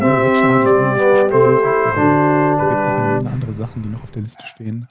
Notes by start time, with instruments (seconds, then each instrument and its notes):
0.00 tuba C4, trombone C4, horn G4, trumpet E5
0.65 tuba G3, trumpet D5
0.97 trombone B3
1.29 tuba A3, trombone C4, trumpet C5
1.63 trombone E4
1.95 tuba D3, trombone D4, horn F#4
2.58 tuba G3, horn G4, trumpet B4